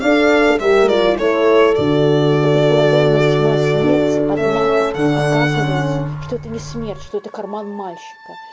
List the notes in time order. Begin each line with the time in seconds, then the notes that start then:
0.00 D4 A4 D5 F5
0.59 G3 G4 A#4 E5
0.88 F4 D5
1.17 A3 E4 A4 C#5
1.74 D3 F#4 D5
3.81 D4
4.36 A3 C#4 E5
4.94 D3 D4 F#5
5.53 C#4